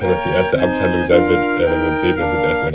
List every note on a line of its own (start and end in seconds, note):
0.00 0.53 A#3
0.00 0.54 A#4
0.00 0.54 C#5
0.00 0.54 G5
0.53 1.07 C4
0.53 1.08 D#4
0.53 1.08 C5
0.53 1.09 G#5
1.08 1.62 D4
1.08 1.62 F4
1.08 2.70 A#4
1.08 1.63 F5
1.62 2.16 D#4
1.62 2.17 D#4
1.62 2.16 G5
2.16 2.70 A#3
2.16 2.70 D4
2.16 2.70 F5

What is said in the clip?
haben, dass die erste Amtshandlung sein wird, äh, wenn wir uns sehen, dass wir uns erstmal